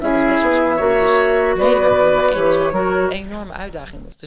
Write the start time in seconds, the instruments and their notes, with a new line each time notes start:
0.00 bassoon C#4, clarinet E4, oboe G#4, flute E5
0.41 bassoon B3
0.76 bassoon A#3, clarinet F#4, oboe C#5
1.57 bassoon B3, oboe B4, flute D5
2.33 bassoon E3, clarinet G4, flute C#5
2.71 bassoon F#3, clarinet F#4, oboe A#4